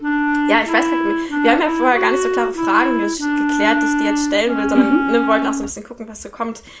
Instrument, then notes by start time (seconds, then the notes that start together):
clarinet
0.00 D4
0.65 E4
1.28 D4
1.62 E4
1.91 F#4
2.53 E4
3.18 D4
4.44 C#4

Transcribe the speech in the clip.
ja, ich weiß gar nicht, wir haben ja vorher gar nicht so klare Fragen geklärt, die ich dir jetzt stellen will, sondern mhm. ne, wollten auch so ein bisschen gucken, was so kommt.